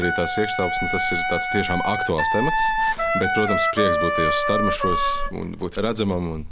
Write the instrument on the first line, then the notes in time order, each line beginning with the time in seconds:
trumpet
0.00 F#5
2.17 A5
2.97 E5
3.21 F#5
3.48 E5
3.76 D5
4.79 C#5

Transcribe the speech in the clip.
arī tās iekštelpas, nu, tas ir tāds tiešām aktuāls temats. Bet, protams, prieks būt tajos starmešos un būt redzamam un